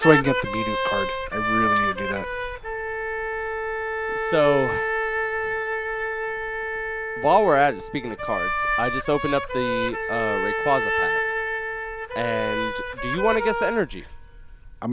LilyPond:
\new Staff \with { instrumentName = "oboe" } { \time 4/4 \tempo 4 = 139 a'8 b'8 c''2 d''4~ | d''8 c''8 b'4 a'2~ | a'1~ | a'1~ |
a'2. d''4~ | d''4 cis''4 b'4 a'4~ | a'1 | b'2 cis''8 b'8 ais'4 | }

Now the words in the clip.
so I can get the Bidoof card. I really need to do that. So, while we're at it, speaking of cards, I just opened up the uh, Rayquaza pack and do you want to guess the energy? I'm